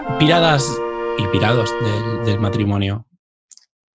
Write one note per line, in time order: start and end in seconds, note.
0.00 0.56 A3
0.00 0.54 C4
0.00 0.53 C5
0.00 0.28 F5
0.28 0.55 D#5
0.54 2.15 A#3
0.54 2.66 F4
0.54 2.67 A#4
0.54 2.67 D5
2.15 2.67 A#2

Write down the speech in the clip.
piradas y pirados del, del matrimonio.